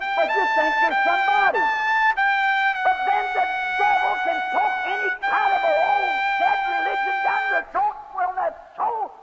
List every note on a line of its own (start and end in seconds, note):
0.00 0.28 G5
0.28 0.90 A5
0.90 1.51 G5
1.53 2.15 A5
2.16 2.74 G5
2.74 5.19 F#5
5.21 7.66 G5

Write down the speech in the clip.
but you think you're somebody. But then the devil can poke any kind of a old dead religion down your throat. Well, that's so.